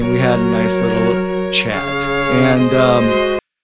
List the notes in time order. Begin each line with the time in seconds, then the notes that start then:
0.00 F#3 F#4 A#4 C#5
1.69 C#3 G#4 C#5 F5
2.55 G#3 C5 D#5
3.04 F#4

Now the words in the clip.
and we had a nice little chat. And um,